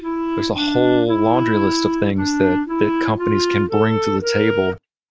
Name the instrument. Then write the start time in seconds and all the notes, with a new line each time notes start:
clarinet
0.00 E4
0.53 D4
1.06 E4
2.14 D4
2.66 E4
3.16 F4
3.68 A4
4.21 A#4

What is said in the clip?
There's a whole laundry list of things that that companies can bring to the table